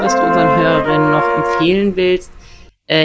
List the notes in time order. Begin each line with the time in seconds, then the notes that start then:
0.00 A3 C4 C5 F5
0.67 D#5
0.84 A#3 F4 A#4 C#5